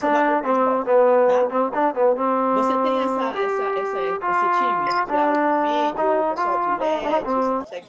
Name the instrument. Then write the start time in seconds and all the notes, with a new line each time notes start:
trombone
0.01 D4
0.43 C4
0.85 B3
1.50 C4
1.74 D4
1.94 B3
2.16 C4
3.34 G4
4.21 F4
5.08 D4
5.96 D#4
6.36 F4
6.80 D#4
7.04 D4
7.10 D#4
7.24 C4